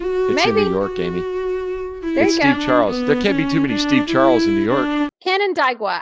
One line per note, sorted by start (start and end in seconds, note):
0.00 0.40 F#4
0.40 0.81 G4
0.81 2.02 F#4
2.02 2.43 E4
2.45 2.86 D4
2.88 3.25 B3
3.25 3.66 C#4
3.68 4.07 D4
4.07 4.68 E4
4.69 5.09 D4